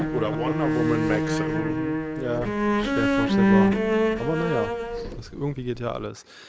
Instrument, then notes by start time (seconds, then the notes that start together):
cello
0.00 D#3
2.44 G#3
2.85 C#4
3.28 G3
3.73 A3
4.16 A#3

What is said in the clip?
Oder Wonder Woman Max, also Ja, schwer vorstellbar. Aber naja, das, irgendwie geht ja alles.